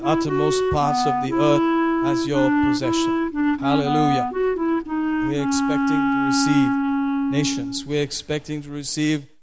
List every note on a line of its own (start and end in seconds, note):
0.00 0.25 E4
0.26 0.77 F#4
0.78 1.28 B3
1.28 2.29 E4
2.29 2.80 D4
2.80 3.31 E4
3.31 3.57 D4
3.58 3.82 C#4
3.82 4.31 B3
4.31 4.55 F#4
4.55 4.81 E4
4.85 5.34 D#4
5.34 7.88 C#4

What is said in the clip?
uttermost parts of the earth as your possession. Hallelujah. We're expecting to receive nations. We're expecting to receive